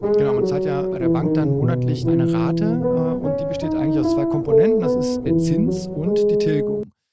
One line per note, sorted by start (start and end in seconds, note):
0.01 0.40 G#3
0.40 1.00 F#3
1.00 1.20 E3
1.22 1.42 D#3
1.42 1.60 C#3
1.60 2.01 B2
2.04 2.80 E3
2.80 3.20 B3
3.23 3.61 C#4
3.61 4.02 D#4
4.02 4.43 E4
4.48 4.81 A3
4.81 5.22 B3
5.26 5.65 E3
5.65 6.04 F#3
6.04 6.83 G#3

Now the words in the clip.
Genau, man zahlt ja bei der Bank dann monatlich eine Rate äh, und die besteht eigentlich aus zwei Komponenten. Das ist der Zins und die Tilgung.